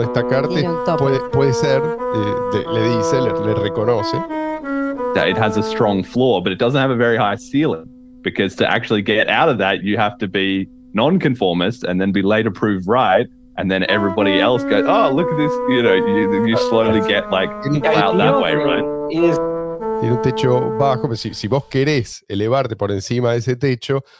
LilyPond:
\new Staff \with { instrumentName = "bassoon" } { \time 4/4 \tempo 4 = 91 b,4 b4 ais4 b4 | e2 e'8 dis'8 cis'8 b8 | a4 b2.~ | b1~ |
b1~ | b4 e'8 d'8 cis'4 b4 | ais4 b8 a8 gis4 a4 | d4 e4 a2 | }